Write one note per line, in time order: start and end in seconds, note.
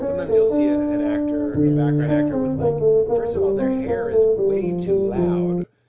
0.00 0.26 C#4
0.28 0.50 A3
0.50 1.52 D4
1.54 2.05 D3
2.07 2.32 D4
2.32 2.57 C4
2.60 2.79 A#3
2.79 3.05 A3
3.08 3.34 A#3
3.35 3.59 G3
3.59 3.84 C4
3.87 4.11 A#3
4.11 4.36 A3
4.37 4.61 G3
4.61 4.86 F3
4.86 5.12 G3
5.16 5.64 F3